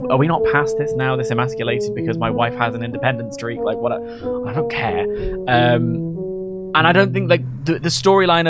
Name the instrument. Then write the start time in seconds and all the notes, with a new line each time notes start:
tuba
0.00 B3
0.36 A3
1.65 G#3
1.96 E3
2.28 B3
2.91 C#4
3.56 A#3
4.23 B3
4.53 A#3
4.86 G#3
5.18 F#3
5.51 E3
6.14 F#3
6.78 B2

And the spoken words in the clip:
are we not past this now? This emasculated because my wife has an independent streak. Like what? A, I don't care. Um, and I don't think like the the storyline